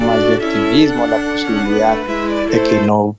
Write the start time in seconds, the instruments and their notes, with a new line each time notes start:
0.00 cello D4, viola F#4, violin A4 D5
0.39 cello C#4, viola E4, violin E5
0.83 viola D4, cello D4, violin F#5
1.45 cello C#4
1.63 cello B3, violin B4
1.85 cello A3
2.06 cello G#3, viola E4, violin E5
2.28 violin D5
2.47 cello A3, violin A4 C5